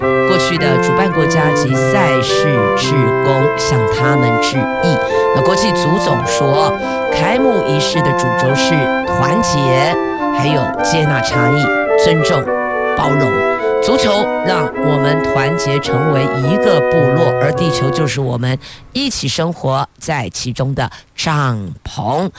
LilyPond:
<<
  \new Staff \with { instrumentName = "trumpet" } { \time 4/4 \tempo 4 = 106 e''4 c''4 d''4 e''4 | d''4 c''2 f''4 | g''4 a''2 g''4~ | g''2 a''4 g''4 |
a''2. g''4 | f''4 e''4 d''4 e''4 | fis''2 e''2 | fis''8 e''8 dis''2 cis''4 | }
  \new Staff \with { instrumentName = "horn" } { \time 4/4 c''4 a'4 b'4 c''4 | b'4 g'4 a'2 | c''2~ c''8 d''16 e''16 d''4 | c''1~ |
c''2 f''4. e''8 | a'8 d''4 cis''8 b'8 a'8 g'4 | c''4 b'8 a'8 gis'2 | fis'2. f'4 | }
  \new Staff \with { instrumentName = "trombone" } { \time 4/4 g'4 f'2 g'4~ | g'8 f'8 e'2 f'4 | e'4 f'2. | e'8 d'8 e'4 f'4 e'4 |
f'4. g'8 f'8 e'8 d'8 e'8 | f'8 g'8 a'8 g'8 fis'4 e'4~ | e'4 dis'4 e'2 | cis'4 b2. | }
  \new Staff \with { instrumentName = "tuba" } { \time 4/4 c4 f4 e8 d8 c4 | g4 c4 a4 d'4 | c'8 ais8 a8 g8 f4 ais8 g8 | c'8 ais8 a8 g8 f4 c'4 |
f4 f'8 e'8 d'8 c'8 b8 cis'8 | d'4 a4 b4 c'8 b8 | a4 b4 c'4 cis'4 | ais4 b4 b,4 cis4 | }
>>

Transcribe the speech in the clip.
过去的主办国家及赛事志工，向他们致意。那国际足总说，开幕仪式的主轴是团结，还有接纳差异，尊重。包容足球，让我们团结成为一个部落，而地球就是我们一起生活在其中的帐篷。